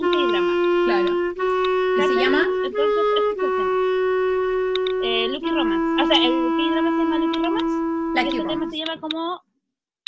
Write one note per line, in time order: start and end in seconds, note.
0.00 1.35 F4
1.35 2.70 F#4
2.71 3.35 G#4
3.35 5.37 F#4
5.41 8.75 E4